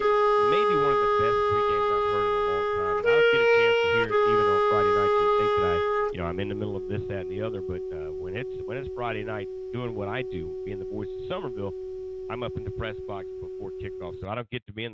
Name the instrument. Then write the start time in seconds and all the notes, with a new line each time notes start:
clarinet
0.00 G#4
3.03 A#4
4.09 G#4
6.11 F#4